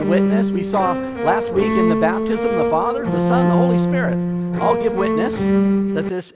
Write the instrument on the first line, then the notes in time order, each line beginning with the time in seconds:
double bass
0.00 G3
0.80 C4
1.15 A#3
1.59 A3
2.33 A#3
3.05 F3
4.59 A#3
4.97 A3
5.35 G3